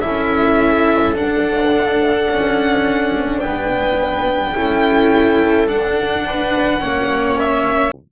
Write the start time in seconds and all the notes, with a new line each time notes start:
0.00 C#4 E4 A4 E5
1.14 D4 F#5
2.29 C#4
3.39 B3 B4 G5
4.54 C#4 E4 A4
5.67 D4 F#5
6.25 B4
6.79 A#3 C#4 C#5
7.39 E5